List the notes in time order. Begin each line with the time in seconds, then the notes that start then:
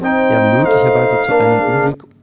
0.00 C4 D#4 C5 G5
0.64 A3 F5
1.28 A#3 D4 A#4
1.59 G#4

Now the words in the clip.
ja möglicherweise zu einem Umweg